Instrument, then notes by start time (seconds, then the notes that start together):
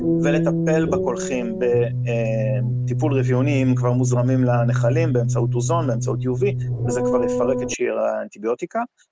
tuba
0.00 E3
0.88 F#3
1.72 B2
6.84 B3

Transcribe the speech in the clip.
ולטפל בקולחים בטיפול רביוני, אם כבר מוזרמים לנחלים, באמצעות אוזון, באמצעות UV, וזה כבר יפרק את שיר האנטיביוטיקה.